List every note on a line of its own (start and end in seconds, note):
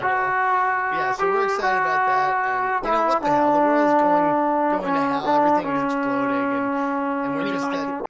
0.01 1.19 F#4
1.19 1.59 G4
1.62 2.83 F#4
2.84 3.21 E4
3.21 4.82 D4
4.82 5.23 C#4
5.25 5.62 D4
5.62 8.04 C#4